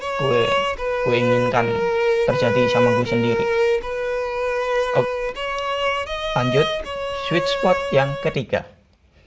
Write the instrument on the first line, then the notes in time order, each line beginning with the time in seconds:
violin
0.00 C#5
0.77 B4
1.54 A#4
2.28 B4
3.04 A#4
3.81 B4
5.35 C#5
6.06 D#5
6.84 C#5